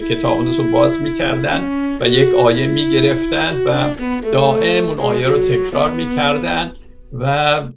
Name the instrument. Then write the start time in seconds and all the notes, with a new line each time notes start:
viola
0.00 E4
1.49 C#4
2.01 F#4
2.47 E4
3.48 F#4
3.71 D4
3.98 B3
4.22 A3
4.99 G#3
5.21 F#3
5.72 B3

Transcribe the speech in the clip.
کتاب رو باز می‌کردن و یک آیه می‌گرفتن و دائم اون آیه رو تکرار می‌کردن و